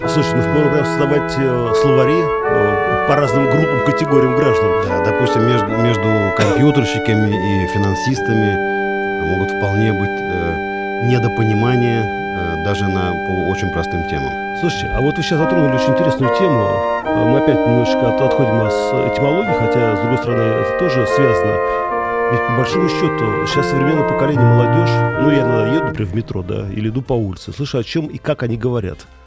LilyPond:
<<
  \new Staff \with { instrumentName = "trumpet" } { \time 4/4 \tempo 4 = 74 b'2 cis''4 d''4 | e''4 cis''4 b'8 a'8 e''4 | fis''4 a''4 g''2~ | g''1~ |
g''1 | ais''4 g''2 f''4~ | f''4 dis''2 d''4 | c''2 ais'2 | }
  \new Staff \with { instrumentName = "horn" } { \time 4/4 gis'2 a'2 | b'4 a'4 gis'4 a'4~ | a'2 b'2~ | b'1~ |
b'2. c''4 | d''4 ais'4 c''2 | ais'4 c''2 ais'4~ | ais'4 a'4 f'4 g'4 | }
  \new Staff \with { instrumentName = "trombone" } { \time 4/4 e'2. fis'4 | e'2 d'4 e'4 | d'1~ | d'1~ |
d'2. dis'4 | f'4 dis'2. | d'4 g'4 f'2 | g'4 f'8 dis'8 d'4 dis'4 | }
  \new Staff \with { instrumentName = "tuba" } { \time 4/4 e2 a4 gis8 fis8 | gis4 a4 b4 cis'4 | d'4 fis4 g2~ | g1~ |
g2. c'4 | ais4 dis'8 d'8 c'8 ais8 gis4 | ais2 a4 ais4 | dis4 f4 ais,4 dis4 | }
>>